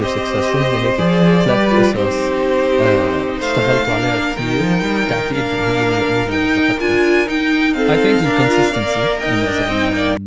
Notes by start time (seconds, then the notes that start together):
0.00 C4 G4 C5 D#5
0.97 F3 G#4 D5
1.45 G3 G4 B4
1.70 F4
1.94 C4 D#4 G4 C5
3.37 A3 C5 F5
3.87 A#3 D4 A#4
4.36 D#3 D#4 G5
4.59 F3
4.81 G3
5.09 D#3
5.31 A#3 D4 F5
6.27 D#4 G5
6.79 D4 F4 G#5
7.26 D#4 G5
7.73 C4 A4 F5
8.23 D4 A#4
8.47 F4
8.71 A#3 A#4 D5
9.19 D#4 D#5 G5
9.45 D4
9.67 C4 D#4
9.92 A#3 D5